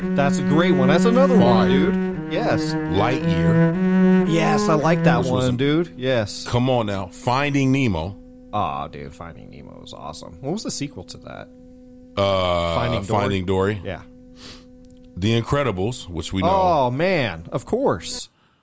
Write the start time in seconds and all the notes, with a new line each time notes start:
0.00 F#3
2.15 D#3
3.20 E3
3.73 F#3
4.26 G#3
4.84 E3
5.33 B3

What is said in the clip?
That's a great one. That's another Fire. one, dude. Yes. Lightyear. Yes, I like that was one, a- dude. Yes. Come on now, Finding Nemo. Oh, dude, Finding Nemo was awesome. What was the sequel to that? Uh, Finding Dory. Finding Dory. Yeah. The Incredibles, which we know. Oh man, of course.